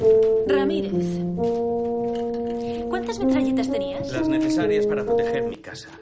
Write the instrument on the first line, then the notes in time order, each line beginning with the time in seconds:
tuba
0.00 A3
0.46 G3
0.91 F3
1.37 A#3
3.21 C4
3.67 C#4
4.16 D#4
4.59 G#3
5.07 A#3